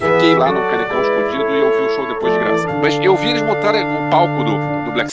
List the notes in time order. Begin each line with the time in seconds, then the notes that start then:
0.00 E3 B3 G#4 E5
0.44 F#3 F#4 A4 D5
0.88 G#3 E4 B4
1.32 A3 A4 C#5
2.21 F3 A3 D5
2.44 E3
2.63 D3 D4 F5
4.66 D4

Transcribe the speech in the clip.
fiquei lá no Canecão escondido e eu vi o show depois de graça. Mas eu vi eles montarem o palco do, do Black